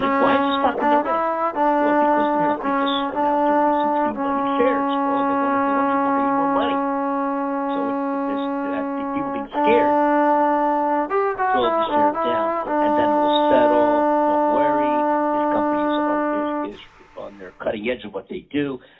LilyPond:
\new Staff \with { instrumentName = "trombone" } { \time 4/4 \tempo 4 = 115 cis'4. d'8 e'4 d'4~ | d'4 cis'4 d'2 | cis'1~ | cis'1~ |
cis'2~ cis'16 d'4.~ d'16~ | d'4~ d'16 g'8 fis'8 e'8 d'8 e'8.~ | e'16 d'2.~ d'8.~ | d'1 | }